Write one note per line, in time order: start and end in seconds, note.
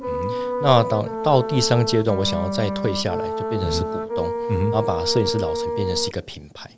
0.00 1.02 B3
1.03 2.04 A3
2.06 3.06 G3
3.06 4.07 A3
4.08 6.11 A#3